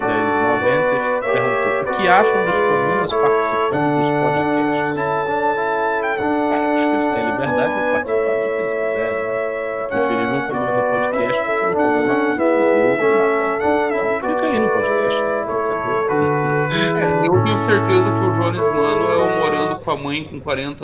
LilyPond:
<<
  \new Staff \with { instrumentName = "trumpet" } { \time 4/4 \tempo 4 = 97 d''2 e''4 d''4~ | d''4 cis''4 fis''2 | a''4.~ a''16 g''16 fis''2 | gis''4 e''2. |
fis''4 d''4 e''4 fis''4 | e''2 fis''8 e''8 d''4~ | d''4 cis''4 b'2 | a'2 cis''4 dis''4 | }
  \new Staff \with { instrumentName = "horn" } { \time 4/4 a'4 b'4 cis''4 b'4~ | b'4 a'2.~ | a'1 | b'4 cis''2.~ |
cis''4 b'4. a'4. | gis'4 a'2 b'4~ | b'4 a'2 gis'4 | e'2 a'2 | }
  \new Staff \with { instrumentName = "trombone" } { \time 4/4 fis'2 g'4 fis'4 | f'4 e'4 d'2 | e'8 d'8 e'4 d'2~ | d'4 e'2. |
cis'4 fis'4 e'4 d'8 cis'8 | b4 cis'4 d'8 e'8 fis'4 | e'2 fis'4 e'8 d'8 | cis'2 e'4 fis'4 | }
  \new Staff \with { instrumentName = "tuba" } { \time 4/4 d'4 b4 ais4 b8 a8 | gis4 a4 d4 d'4 | cis'2 d'4. cis'8 | b4 a2. |
ais4 b4 cis'4 d'4 | e'4 a4 d'8 cis'8 b8 a8 | gis4 a4 d4 e4 | a,2 a8 gis8 fis4 | }
>>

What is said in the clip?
1090, perguntou: O que acham dos comunas participando dos podcasts? Ah, acho que eles têm liberdade para participar do que eles quiserem, né? É preferível um comuna no podcast do que um comuna com um fuzil lhe matando. Então fica aí no podcast, tá, tá de boa. É, eu tenho certeza que o Jones Manuel, morando com a mãe com 40